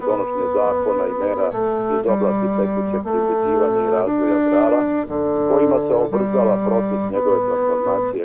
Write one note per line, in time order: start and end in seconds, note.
0.00 1.51 B3
1.52 2.02 A3
2.06 3.04 G3
3.04 4.04 A3
4.04 5.06 D4
5.08 6.09 D3
6.10 7.12 G3
7.12 8.14 B3